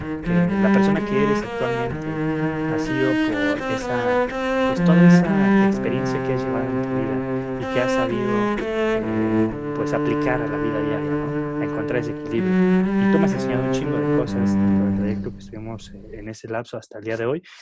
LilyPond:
\new Staff \with { instrumentName = "cello" } { \time 4/4 \tempo 4 = 126 dis8 f8 g4 gis4 ais4 | dis2 dis'4 d'8 c'8 | b4 c'4 f4 g4 | c1 |
c'4 gis4 a4 a,4 | d1~ | d2 fis4 g4 | c4 d4 g,2 | }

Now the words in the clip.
que la persona que eres actualmente ha sido por esa, pues toda esa experiencia que has llevado en tu vida y que has sabido eh, pues aplicar a la vida diaria, ¿no? A encontrar ese equilibrio. Y tú me has enseñado un chingo de cosas dentro del trayecto que estuvimos eh, en ese lapso hasta el día de hoy.